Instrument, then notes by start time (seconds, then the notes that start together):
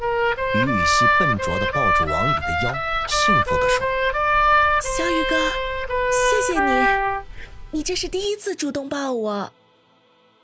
oboe
0.00 A#4
0.37 C5
0.66 D5
1.38 C5
1.72 D5
2.06 E5
2.40 F5
2.72 E5
3.10 D5
3.46 B4
3.80 C5
4.13 D5
4.83 C5
5.88 B4
6.54 G4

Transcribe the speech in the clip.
于雨溪笨拙地抱住王宇的腰，幸福地说：“小雨哥，谢谢你，你这是第一次主动抱我。